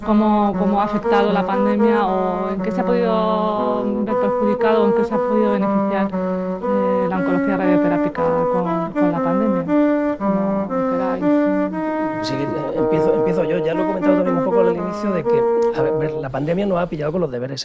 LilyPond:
\new Staff \with { instrumentName = "bassoon" } { \time 4/4 \tempo 4 = 118 gis4 fis8 gis8 ais8 fis8 b8 ais8 | gis4 fis2 b,4 | b4 ais4 b4 g4 | fis4 b4 cis'4 d'4 |
b4 e'8 d'8 c'4 d'4 | g4 c'4 d'4 dis'4~ | dis'4 dis2 dis'8 d'8 | c'8 ais8 gis4 ais4 dis4 | }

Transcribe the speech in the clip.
cómo, cómo, ha afectado la pandemia o en qué se ha podido ver perjudicado o en qué se ha podido beneficiar eh, la oncología radioterápica con, con, la pandemia. Como queráis. Sí, empiezo, empiezo yo. Ya lo he comentado también un poco al inicio de que a ver, la pandemia nos ha pillado con los deberes